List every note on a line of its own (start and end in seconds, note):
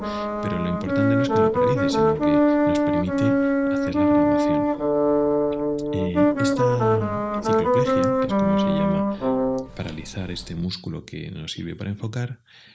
0.00 0.85 G#3
0.85 1.28 C#4
1.28 1.50 A3
1.53 1.75 B3
1.75 1.91 C#4
1.91 2.13 A3
2.19 3.05 D4
3.05 3.92 C#4
3.92 4.77 D4
4.77 6.09 D3
6.14 6.34 D4
6.34 6.55 C#4
6.55 6.77 B3
6.78 6.98 A3
6.98 7.42 G#3
7.43 7.62 A3
7.62 7.84 B3
7.84 8.28 C4
8.28 9.16 G3
9.19 9.63 C3